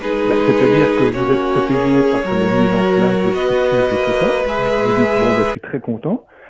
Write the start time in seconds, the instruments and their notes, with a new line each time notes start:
0.00 cello G#3, viola D#4, violin G#4 B4
1.12 cello A#3, viola C#4, violin F#4 C#5
1.71 violin G#4
2.23 cello F#3, viola F#4, violin A#4
3.33 cello B3, violin B4 D#5
3.91 cello A#3
4.44 cello G#3, viola G#4, violin E5